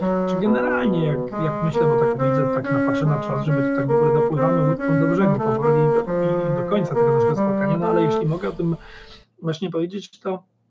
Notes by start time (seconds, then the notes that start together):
0.00 F#3
0.42 B2
1.31 G#3
1.72 A#3
2.18 C4
2.63 C#4
3.04 G#3
3.45 C#4
3.87 A#3
4.35 C4
4.77 C#4
5.18 G3
5.37 A3
5.61 A#3
6.06 F3
6.93 A#3
7.35 G3
7.80 A3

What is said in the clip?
Czy generalnie, jak, jak myślę, bo tak widzę, tak napatrzę na czas, że my tu tak w ogóle dopływamy łódką do brzegu powoli do, i do końca tego naszego spotkania, no ale jeśli mogę o tym właśnie powiedzieć, to,